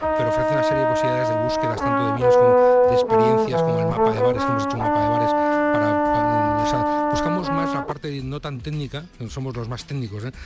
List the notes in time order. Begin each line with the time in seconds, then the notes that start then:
0.01 D#4
1.79 C#4
2.19 B3
3.06 A3
3.49 E3
3.94 A3
4.16 B3
4.35 C#4
4.83 D4
7.42 C#4